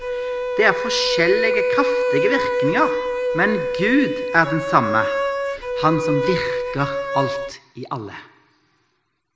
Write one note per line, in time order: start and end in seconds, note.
0.00 4.42 B4
4.43 5.58 C#5
5.61 6.76 B4
6.79 7.52 C#5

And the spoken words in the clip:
Det er forskjellige kraftige virkninger, men Gud er den samme. Han som virker alt i alle.